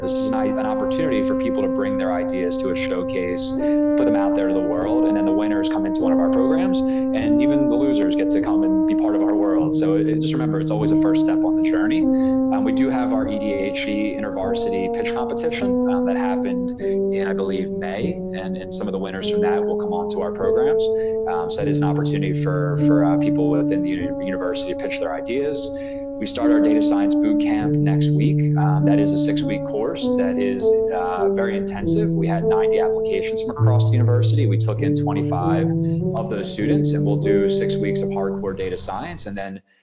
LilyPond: \new Staff \with { instrumentName = "tuba" } { \time 4/4 \tempo 4 = 50 c'2. d'4 | dis'4 c'4 d'4 dis'4 | dis4 dis'4 c'4 cis'4 | ais4 b4 g4 fis4 |
gis4 a4 d4 d'4 | cis'2 d'4 d4 | d'8 cis'8 b8 a8 g8 e8 a4 | a,4 d8 e8 fis8 d8 g4 | }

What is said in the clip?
This is an, an opportunity for people to bring their ideas to a showcase put them out there to the world, and then the winners come into one of our programs, and even the losers get to come and be part of our world. So it, just remember, it's always a first step on the journey. Um, we do have our EDHE InterVarsity pitch competition um, that happened in, I believe, May, and, and some of the winners from that will come on to our programs. Um, so that is an opportunity for for uh, people within the uni- university to pitch their ideas. We start our data science boot camp next week. Um, that is a six week course that is uh, very intensive. We had 90 applications from across the university. We took in 25 of those students, and we'll do six weeks of hardcore data science and then